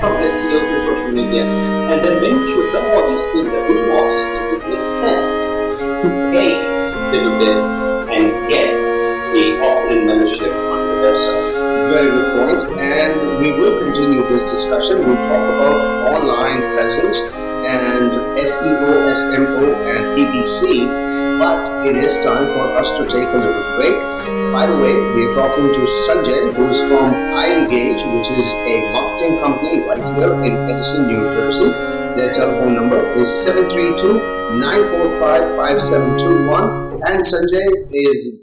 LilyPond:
<<
  \new Staff \with { instrumentName = "oboe" } { \time 4/4 \tempo 4 = 52 gis'4 dis''2 cis''4 | dis''4 f''2 cis''4~ | cis''4 dis''4 f''4 dis''4~ | dis''4 f''4 cis''4 dis''4 |
f''4 dis''4 f''4 fis''4 | f''4 dis''2 f''8 g''8 | gis''2 f''2~ | f''4 dis''2 cis''4 | }
  \new Staff \with { instrumentName = "viola" } { \time 4/4 dis'4 ais'4 b'4 ais'4 | gis'4. ais'8 c''4 ais'4~ | ais'4 gis'2 ais'4 | gis'4 c''4 ais'4 gis'4~ |
gis'2. ais'8 c''8 | cis''2 c''4 gis'8 ais'8 | c''2 gis'2 | ais'2 gis'2 | }
  \new Staff \with { instrumentName = "horn" } { \time 4/4 b4 dis'4 gis'4 f'4 | dis'4 cis'4 c'4 f'4 | fis'8 f'8 dis'4 cis'8 c'8 cis'4 | c'2 f'4 dis'4 |
cis'4 gis4 cis'4. dis'8 | f'8 cis'8 ais'4 gis'4 f'8 dis'8~ | dis'2 cis'2~ | cis'2 c'4 f'4 | }
  \new Staff \with { instrumentName = "double bass" } { \time 4/4 gis4 g4 gis4 ais4 | c'4 cis'4 a4 ais4~ | ais4 c'4 cis'4 fis4 | gis4 a4 ais4 c'4 |
cis'4 c'4 cis'4 ais4 | gis4 g4 gis4 cis'4 | gis2 cis4 cis'8 c'8 | ais8 gis8 fis4 gis4 cis4 | }
>>